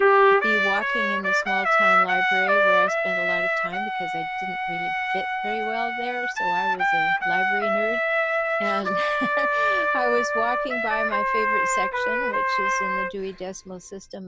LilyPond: \new Staff \with { instrumentName = "trumpet" } { \time 4/4 \tempo 4 = 146 g'4 d''4 cis''4 d''8 fis''8 | e''4 fis''4 d''4 e''4~ | e''4 fis''2.~ | fis''2.~ fis''8 a''8~ |
a''8 g''4 fis''4 e''4.~ | e''4. d''2~ d''8~ | d''2 e''8 d''8 c''4~ | c''4 b'4 c''2 | }